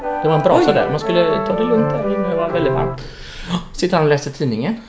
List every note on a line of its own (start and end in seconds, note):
0.00 0.51 B3
0.00 0.25 D4
0.00 0.50 B4
0.00 0.49 G5
0.25 0.50 E4
0.49 1.00 D4
0.49 0.75 F#4
0.49 0.74 A4
0.49 0.99 F#5
0.74 1.00 G4
0.74 0.99 B4
1.00 1.25 A3
1.00 1.99 A4
1.00 1.52 C#5
1.00 1.51 E5
1.25 1.50 G3
1.50 1.75 F3
1.50 2.47 D5
1.50 1.74 D5
1.74 1.99 D3
1.74 1.99 C5
1.99 2.48 G3
1.99 2.36 G4
1.99 2.48 B4
2.36 2.49 F4
2.47 3.01 C3
2.47 2.99 E4
2.47 2.97 G4
2.47 2.97 C5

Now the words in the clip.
Det var en brasa Oj. där. Man skulle ta det lugnt där inne, det var väldigt varmt. Sitter han och läser tidningen.